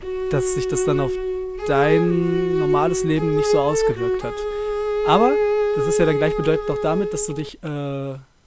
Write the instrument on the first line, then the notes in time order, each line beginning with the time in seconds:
viola
0.02 F#4
1.58 G#4
2.10 F#4
3.17 G#4
3.68 A4
3.95 F#4
4.20 G#4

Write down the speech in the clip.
dass sich das dann auf dein normales Leben nicht so ausgewirkt hat. Aber das ist ja dann gleichbedeutend auch damit, dass du dich äh,